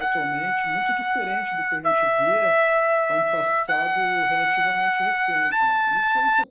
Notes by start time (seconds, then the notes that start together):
0.00 F#5
1.83 E5
3.68 F#5
5.51 A5